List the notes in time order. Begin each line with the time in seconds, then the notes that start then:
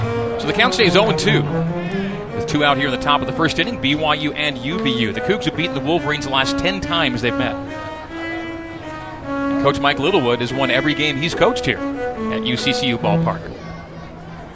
0.00 A#3
0.42 G#3
0.61 F#3
0.84 F3
1.06 D#3
1.26 D3
1.49 E3
1.67 F3
1.88 G3
2.08 G#3
2.28 A#3
2.53 C4
4.71 A3
5.12 B3
5.56 C4
5.97 D4
6.40 C#4
6.81 D4
7.24 C#4
7.66 D#4
8.08 E4
8.81 D#4
9.23 C#4
10.06 D#4
10.48 E4
11.35 B3
11.75 C#4
11.94 B3
12.15 A3
12.60 B3
13.01 E3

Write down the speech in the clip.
So the count stays 0 2. With two out here in the top of the first inning, BYU and UVU. The Cougs have beaten the Wolverines the last 10 times they've met. And Coach Mike Littlewood has won every game he's coached here at UCCU Ballpark.